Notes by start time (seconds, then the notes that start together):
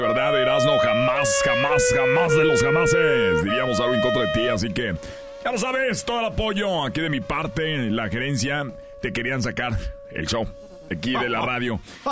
0.00 D#5
1.14 C#5
1.69 B4
2.28 A#4
3.47 D#5
4.57 C#5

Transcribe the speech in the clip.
verdad, Erasno, jamás, jamás, jamás de los jamases, diríamos algo en contra de ti, así que, ya lo sabes, todo el apoyo aquí de mi parte, la gerencia, te querían sacar el show, aquí de la radio,